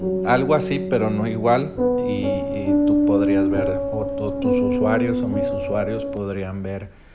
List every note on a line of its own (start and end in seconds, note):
0.00 1.76 F#3
1.77 2.21 B3
2.22 2.64 C#4
2.64 3.53 D4
3.54 4.42 C#4
4.42 5.31 B3
5.31 6.17 C#4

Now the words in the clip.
algo así, pero no igual. Y, tú podrías ver, o, tus usuarios o mis usuarios podrían ver